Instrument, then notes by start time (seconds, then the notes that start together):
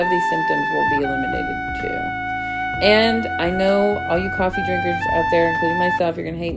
trumpet
0.00 A5
1.03 F#5
4.52 G5
5.00 A5